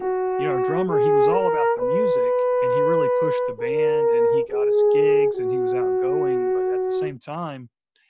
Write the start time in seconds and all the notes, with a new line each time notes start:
0.00 F#4
0.88 G#4
1.32 A#4
1.78 B4
3.58 A#4
4.49 G#4
5.33 F#4